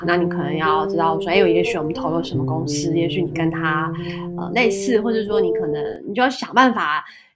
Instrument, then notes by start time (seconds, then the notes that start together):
tuba
0.01 F3
0.63 G3
1.33 A3
1.65 A#3
1.94 C4
2.33 C3
2.64 D3
3.33 E3
3.97 F3
4.60 G3
5.29 A3